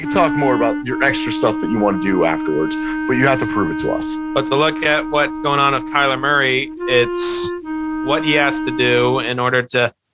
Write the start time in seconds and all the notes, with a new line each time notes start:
0.00 D4
0.85 D#4
6.77 F4
7.61 D#4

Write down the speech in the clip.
can talk more about your extra stuff that you want to do afterwards, but you have to prove it to us. But to look at what's going on with Kyler Murray, it's what he has to do in order to